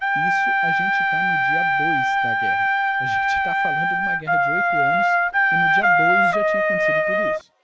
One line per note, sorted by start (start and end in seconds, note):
0.00 4.21 G5
4.26 5.31 F5
5.33 5.82 G5
5.82 6.33 F5
6.33 7.38 D#5